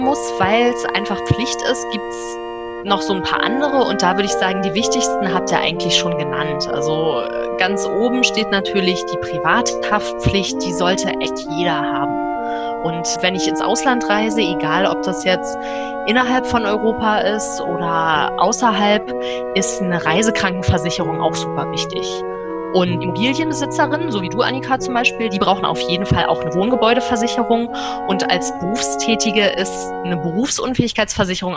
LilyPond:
<<
  \new Staff \with { instrumentName = "flute" } { \time 4/4 \tempo 4 = 63 ais''2. g''4~ | g''4 f''8 dis''8 d''8 dis''8 d''4 | dis''4 c''4 d''4 dis''4 | f''2 g''4 fis''4~ |
fis''2.~ fis''8 e''8 | dis''4 e''8 dis''8 cis''2 | b'2 cis''4 dis''4 | f''4 fis''4 f''4 fis''4 | }
  \new Staff \with { instrumentName = "horn" } { \time 4/4 d''2. ais'4 | dis''8 d''8 c''8 ais'8 a'4 ais'4~ | ais'4 c''4. ais'8 a'8 g'8 | f'4 ais'2 b'4 |
cis''4 b'4 cis''4 b'8 ais'8 | b'2. ais'4 | fis'2 ais'4 b'4~ | b'4 ais'4 gis'4 ais'4 | }
  \new Staff \with { instrumentName = "saxophone" } { \time 4/4 f'2. dis'8 f'8 | g'4 c'4 f'2 | g'4 f'2 dis'4 | d'2 dis'2 |
cis'4 dis'4 cis'4 fis'4~ | fis'4 e'8 fis'8 gis'4 fis'8 e'8 | dis'2 fis'2 | gis'4 cis'2. | }
  \new Staff \with { instrumentName = "tuba" } { \time 4/4 ais2. dis'8 d'8 | c'8 ais8 a8 g8 f4 ais4 | g4 a4 ais4 c'4 | d'4 ais4 dis'4 d'4 |
ais4 b4 ais8 gis8 fis4 | b8 ais8 gis8 fis8 e4 fis4 | b,2 fis4 b4 | ais8 gis8 ais8 c'8 cis'4 fis4 | }
>>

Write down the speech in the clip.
muss, weil es einfach Pflicht ist, gibt's noch so ein paar andere und da würde ich sagen, die wichtigsten habt ihr eigentlich schon genannt. Also äh, ganz oben steht natürlich die Privathaftpflicht, die sollte echt jeder haben. Und wenn ich ins Ausland reise, egal ob das jetzt innerhalb von Europa ist oder außerhalb, ist eine Reisekrankenversicherung auch super wichtig. Und Immobilienbesitzerinnen, so wie du, Annika zum Beispiel, die brauchen auf jeden Fall auch eine Wohngebäudeversicherung. Und als Berufstätige ist eine Berufsunfähigkeitsversicherung